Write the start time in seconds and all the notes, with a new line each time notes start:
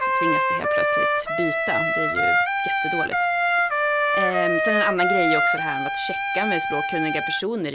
0.00 C5
0.62 D5
1.26 E5
2.15 F5
2.46 G5
3.11 F5
3.70 D5
4.33 D#5
4.97 F5
5.57 G5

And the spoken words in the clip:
så tvingas du helt plötsligt byta. Det är ju jättedåligt. Eh, sen en annan grej är också det här med att checka med språkkunniga personer